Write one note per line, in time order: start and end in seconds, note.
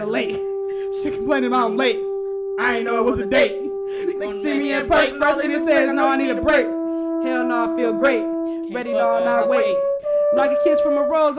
0.00 5.29 G4
5.30 8.83 E4
8.84 10.02 C#5
10.03 11.18 D5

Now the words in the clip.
a lake. She complaining about I'm late. I ain't know it was a date. They see me in person first thing it says, no, I need a break. Hell no, I feel great. Ready, fuck, no, I not just wait. Like a kiss from a rose,